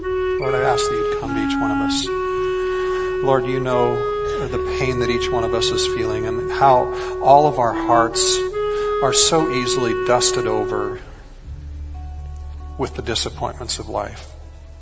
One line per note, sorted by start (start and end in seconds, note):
0.00 0.40 F#4
0.40 1.21 G#4
1.23 2.03 C#4
2.03 3.65 F#4
3.67 4.46 G#4
4.46 7.69 F#4
7.69 8.09 E4
8.09 8.50 F#4
8.50 9.31 G#4
9.35 10.97 F#4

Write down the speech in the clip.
Lord, I ask that you'd come to each one of us. Lord, you know the pain that each one of us is feeling and how all of our hearts are so easily dusted over with the disappointments of life.